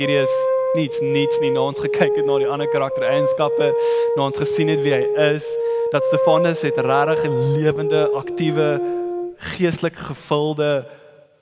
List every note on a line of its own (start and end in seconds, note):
0.00 0.85 C5
0.85 1.70 A#4
1.71 2.55 G#4
2.55 2.84 A#4
2.87 3.39 C5
3.39 4.24 A#4
4.24 5.37 G#4
5.40 5.95 A#4
5.95 6.51 C5
6.51 7.64 A#4
7.65 8.21 G#4
8.23 9.36 F4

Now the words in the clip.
hierdie is niets niets nie na ons gekyk het na die ander karaktereienskappe, na ons gesien het wie hy is, dat Stefanus het regtig 'n lewende, aktiewe, geestelik gevulde